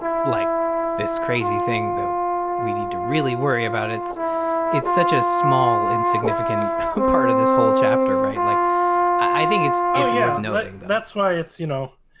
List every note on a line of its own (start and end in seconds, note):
0.00 1.39 E4
1.39 4.15 F4
4.15 4.84 E4
4.84 6.24 F4
6.26 6.95 E4
6.95 8.35 C4
8.35 10.44 F4